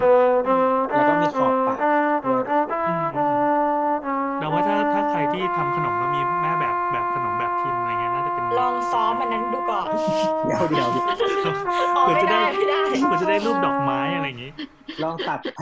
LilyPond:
\new Staff \with { instrumentName = "trombone" } { \time 4/4 \tempo 4 = 134 b4 c'4 d'4 c'4 | d'4 c'8 d'8 e'4 d'4~ | d'4 cis'4 d'2 | f'1~ |
f'1~ | f'2 dis'2 | f'4 g'4 f'2 | g'4 f'8 dis'8 cis'2 | }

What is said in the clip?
อืมแล้วก็มีขอบปากด้วยอืมอืมอืมเดาว่าถ้าถ้าใครที่ทำขนมแล้วมีแม่แบบแบบขนมแบบพิมพ์อะไรเงี้ยน่าจะเป็นลองซ้อมมันนั้นดูก่อนเดี๋ยวเดี๋ยวเดี๋ยวอ๋อเผื่อไม่จะได้ได้ไม่ได้เพื่อจะได้รูปดอกไม้อะไรอย่างงี้ลองตัด